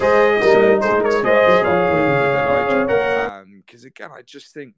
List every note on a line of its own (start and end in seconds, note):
0.00 0.41 G#3
0.00 0.41 G#4
0.00 0.38 C5
0.00 0.80 D#5
0.41 0.82 G3
0.41 1.23 D#4
0.41 0.82 A#4
0.80 1.44 G#3
0.80 1.01 G#4
0.80 1.01 C5
1.01 1.21 A#4
1.01 1.24 C#5
1.23 2.87 G#4
1.23 1.64 C5
1.23 1.64 D#5
1.46 1.67 F#3
1.64 1.88 F3
1.64 3.29 C#5
1.64 2.88 F5
1.88 2.07 D#3
2.07 2.48 C#3
2.48 2.68 C#4
2.68 2.89 C4
2.87 3.29 A#3
2.87 3.29 A#4
2.87 3.29 F#5